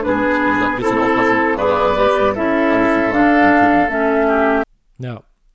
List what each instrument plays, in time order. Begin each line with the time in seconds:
0.00 bassoon B3, clarinet D4, flute B4
0.07 oboe G#4
0.80 bassoon C4, clarinet E4, flute A4, oboe A4
1.57 bassoon B3, clarinet G#4, oboe B4, flute D5
1.96 clarinet G4
2.34 bassoon C#4, clarinet E4, oboe A4, flute E5
3.11 clarinet D4, bassoon D4, flute F5
3.88 bassoon A3, clarinet C#4, flute E5
4.27 oboe G4